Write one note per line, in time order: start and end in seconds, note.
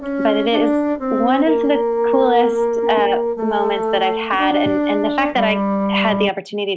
0.00 0.48 C#4
0.51 0.99 D4
0.99 1.45 C4
1.45 3.36 A#3
3.36 4.32 A3
4.37 5.34 D4
5.34 6.29 G3